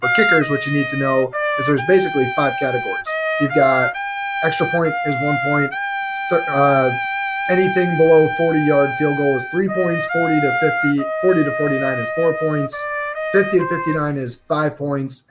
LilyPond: \new Staff \with { instrumentName = "trumpet" } { \time 4/4 \tempo 4 = 137 f''4 dis''2 d''4 | g''2. dis''4 | f''4 g''2 f''4~ | f''4 g''2.~ |
g''1~ | g''2 dis''4 f''4~ | f''4 dis''2.~ | dis''4 d''4 dis''4 c''4 | }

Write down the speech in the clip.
for kickers, what you need to know is there's basically five categories. You've got extra point is one point. Th- uh, anything below 40 yard field goal is three points. 40 to 50, 40 to 49 is four points. 50 to 59 is five points,